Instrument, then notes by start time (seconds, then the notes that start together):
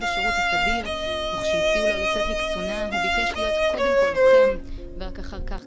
violin
0.00 F5
0.85 D#5
2.91 F5
3.35 D#5
3.77 C#5
4.14 C5